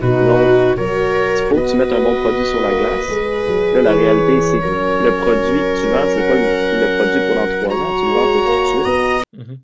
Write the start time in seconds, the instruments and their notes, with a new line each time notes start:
0.00 tuba B2, horn D#4, viola F#4, oboe B4
0.76 tuba F#3, horn F#4, viola A#4, oboe C#5
1.53 tuba B3, viola B4, oboe D#5
2.67 tuba A#3
3.08 tuba G#3, horn G#4
3.47 tuba F#3
3.85 tuba E3, oboe C#5
4.61 tuba F#3, horn C#4, viola A#4
6.16 oboe F#5
7.68 horn F#4, viola C#5, oboe A#5
8.06 tuba G#3
8.45 tuba A#3
8.85 tuba B3, viola D#5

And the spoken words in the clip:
Donc, il faut que tu mettes un bon produit sur la glace. Là, la réalité, c'est que le produit que tu vends, c'est pas le, le produit pour dans trois ans, tu le vends pour tout de suite. Mhm.